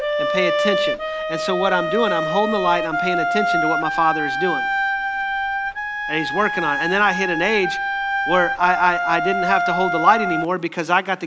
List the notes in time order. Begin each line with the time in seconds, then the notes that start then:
0.00 D5
0.98 D#5
2.90 F5
3.82 G5
5.74 G#5
7.62 G5
8.58 F5